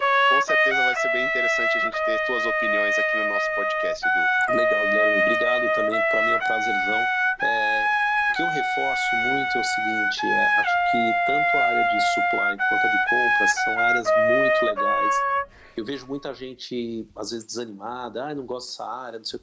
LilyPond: \new Staff \with { instrumentName = "trumpet" } { \time 4/4 \tempo 4 = 124 cis''4 dis''8 fis''8 e''2 | dis''1~ | dis''16 fis''4 dis''2~ dis''8.~ | dis''16 e''4 fis''2 gis''8.~ |
gis''4~ gis''16 fis''2~ fis''8.~ | fis''4 gis''4 f''2~ | f''2 fis''4 gis''4 | fis''8 f''8 dis''4. cis''4. | }